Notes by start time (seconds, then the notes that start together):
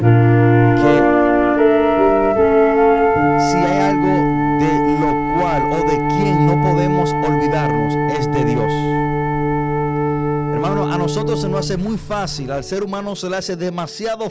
0.00 A#2 D4 F4 A#4
0.78 A#3 D5
1.56 A3 A#4 E5
1.96 G3
2.34 A3 C#4 A4
2.75 F5
3.12 D3 D4
3.90 F#5